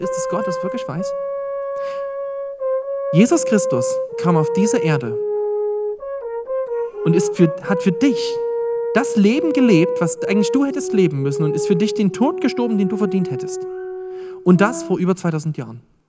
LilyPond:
\new Staff \with { instrumentName = "horn" } { \time 4/4 \tempo 4 = 128 c''2 cis''2~ | cis''4. c''8 cis''4 c''4~ | c''8. ais'2 gis'4~ gis'16~ | gis'8. cis''8 ais'8 c''8 ais'8 gis'4 cis''16~ |
cis''16 b'8 ais'2. b'16~ | b'4.~ b'16 ais'4 fis'4 gis'16~ | gis'4.~ gis'16 fis'2~ fis'16~ | fis'2. e'4 | }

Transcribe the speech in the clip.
ist, dass Gott es wirklich weiß? Jesus Christus kam auf diese Erde und ist für, hat für dich das Leben gelebt, was eigentlich du hättest leben müssen und ist für dich den Tod gestorben, den du verdient hättest. Und das vor über 2000 Jahren